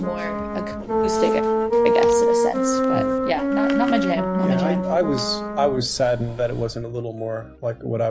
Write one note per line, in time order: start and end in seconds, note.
0.00 0.82 G#3
0.87 1.69 A3
1.69 2.51 A#3
2.51 3.34 C4
3.35 4.15 C#4
4.15 4.97 F#3
5.00 5.82 G#3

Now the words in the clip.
more acoustic, I guess, in a sense. But mm. yeah, not not my jam. Not my Yeah, jam. I, I was I was saddened that it wasn't a little more like what I